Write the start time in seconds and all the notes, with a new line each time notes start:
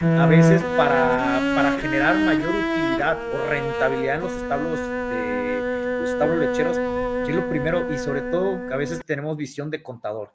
0.01 E3
0.60 B3
1.19 C#4
1.81 D#4
2.40 E4
3.01 A#3
4.20 B3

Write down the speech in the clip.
a veces para, para generar mayor utilidad o rentabilidad en los establos de los establos lecheros, ¿qué es lo primero? Y sobre todo, a veces tenemos visión de contador.